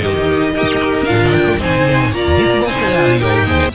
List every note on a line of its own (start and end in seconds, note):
0.00 0.53 D#3
0.00 0.54 D#4
0.00 0.54 G4
0.00 1.05 D#5
0.53 1.06 D#4
0.53 1.06 G4
0.53 1.60 A#4
1.05 1.58 D4
1.05 1.59 F4
1.05 1.31 F5
1.32 1.58 G5
1.58 2.11 C4
1.58 2.12 D#4
1.58 2.13 C5
1.58 2.13 G#5
2.11 2.64 A#3
2.11 2.65 F4
2.11 2.68 D5
2.11 2.65 A#5
2.64 2.91 C4
2.64 2.94 D#4
2.64 3.19 C5
2.64 3.18 G#5
2.93 3.18 D4
2.93 3.20 F4
3.18 3.69 D#4
3.18 3.46 G4
3.18 3.46 A#4
3.18 3.69 G5
3.46 3.69 G#4
3.46 3.69 C5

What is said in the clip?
heel leuk. leuk. Dit was de radio. Dit was de radio met